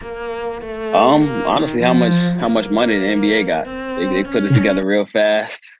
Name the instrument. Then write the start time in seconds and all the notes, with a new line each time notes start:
cello
0.01 A#3
0.61 A3
1.21 A#3
1.54 D#3
1.79 F3
2.45 A#3
3.65 C4
4.25 C#4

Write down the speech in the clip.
Um, honestly, how much how much money the NBA got? They they put it together real fast.